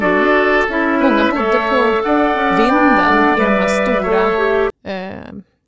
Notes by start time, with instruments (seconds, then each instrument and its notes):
0.00 bassoon D4, clarinet F#4, oboe A4, flute D5
0.69 bassoon C#4, clarinet E4, flute E5
0.99 oboe B4
1.34 bassoon A3, clarinet A4, oboe C#5
2.03 bassoon D4, oboe D5, flute F#5
2.35 bassoon C#4
2.68 bassoon B3, clarinet D4, flute G5
3.03 bassoon A3, flute F#5
3.37 bassoon G3, clarinet B4, flute E5
4.02 bassoon A3, clarinet A4, oboe C#5
4.37 clarinet G4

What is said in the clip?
Mm. Många bodde på vinden i de här stora eh,